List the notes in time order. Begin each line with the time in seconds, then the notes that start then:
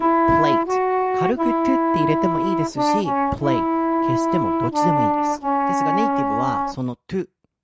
0.00 E4
0.65 F#4
1.34 E4
2.74 D4
3.02 C#4
3.39 E4
4.70 D4
5.38 C#4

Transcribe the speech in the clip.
plate。軽く to って入れてもいいですし、play。消してもどっちでもいいです。ですが、ネイティブはその to